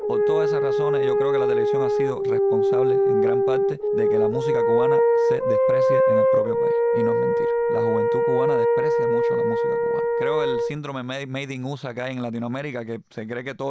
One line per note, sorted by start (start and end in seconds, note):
0.00 2.14 G#4
2.15 3.75 G4
3.79 4.31 G#4
4.31 5.39 A#4
5.39 6.45 C5
6.45 10.73 A#4